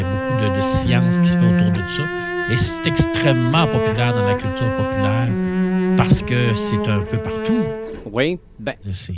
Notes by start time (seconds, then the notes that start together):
0.00 C4
0.85 F3
1.76 F4
2.66 E4
3.55 A3
3.95 B3
4.40 C4
5.27 F#3
6.18 G#3
7.05 A3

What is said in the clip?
a beaucoup de, de science qui se fait autour de ça. Et c'est extrêmement populaire dans la culture populaire parce que c'est un peu partout. Oui. Ben,